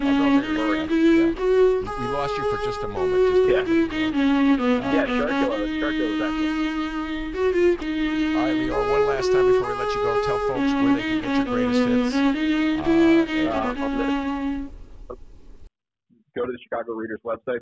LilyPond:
\new Staff \with { instrumentName = "viola" } { \time 4/4 \tempo 4 = 131 cis'4 dis'4 e'4 fis'4 | gis'2~ gis'8 fis'4. | e'8 dis'8 cis'4 b8 cis'8 b8 cis'8 | dis'1 |
fis'8 f'8 dis'2 gis'4 | fis'4 gis'2 cis'4 | dis'8 cis'8 b4. cis'8 dis'4 | e'4 dis'8 cis'16 b16 cis'2 | }